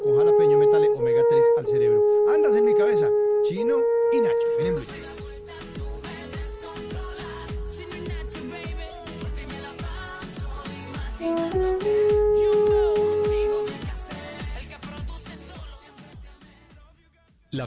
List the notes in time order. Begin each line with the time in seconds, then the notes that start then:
0.00 G#4
0.98 A#4
1.64 G#4
3.55 A#4
4.83 G#4
11.20 E4
11.51 F#4
11.81 G#4